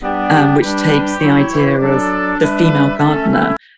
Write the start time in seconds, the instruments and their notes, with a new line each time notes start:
0.01 bassoon G2, clarinet B3, oboe D4, flute G4
0.59 bassoon G3, clarinet D4, oboe G4, flute B4
1.18 bassoon F#3, clarinet E4, flute C#5
1.50 bassoon E3
1.77 bassoon F#3, clarinet D4, oboe A4, flute D5
2.39 bassoon G3, oboe B4, flute E5
2.98 bassoon A3, clarinet C#4, oboe A4
3.31 oboe E4